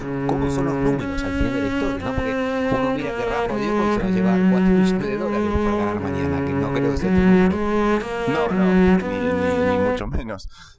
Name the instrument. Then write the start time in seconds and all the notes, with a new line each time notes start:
cello
0.00 C#3
1.00 C#4
2.00 C4
3.00 A#3
3.50 G#3
4.01 F#3
5.00 G#3
5.99 C#3
7.02 F#3
7.50 G#3
8.01 A#3
8.50 F#3
9.00 B3